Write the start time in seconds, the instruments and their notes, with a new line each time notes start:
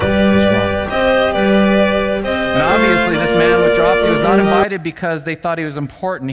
0.00 double bass G3, cello G4, clarinet B4, violin D5
0.89 double bass C4, clarinet C5, violin D#5
1.32 double bass G3, clarinet B4, violin D5
2.22 double bass C4, clarinet C5, violin D#5
2.65 double bass A3, cello F4, violin F5
3.10 double bass A#3, clarinet A#4, violin D5
4.00 double bass A3
4.21 double bass G3, cello G4
4.43 violin D#5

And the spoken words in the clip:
was wrong. And obviously, this man with dropsy was not invited because they thought he was important.